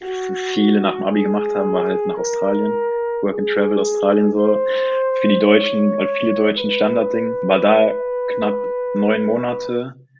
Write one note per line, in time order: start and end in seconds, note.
0.01 1.09 F#4
1.09 2.17 G#4
2.17 3.26 A#4
3.30 4.36 G#4
4.36 5.44 C5
5.44 6.54 C#5
6.56 9.83 B4